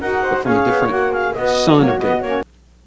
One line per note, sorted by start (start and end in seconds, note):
0.00 0.44 D#4
0.00 0.45 F#4
0.00 0.22 A#4
0.00 0.44 F#5
0.22 0.44 C5
0.44 0.66 C#4
0.44 0.88 G#4
0.44 1.11 C#5
0.44 0.88 F5
0.68 0.87 B3
0.87 1.31 A#3
0.87 1.32 F#4
0.87 1.12 F#5
1.11 1.33 G#4
1.11 1.33 F5
1.33 1.77 B3
1.33 1.78 B3
1.33 2.43 F#4
1.33 1.77 D#5
1.77 2.00 F#3
1.77 2.00 A#3
1.77 1.98 C#5
1.98 2.22 B3
1.98 2.21 D#5
2.21 2.43 A#3
2.21 2.43 C#4
2.21 2.43 C#5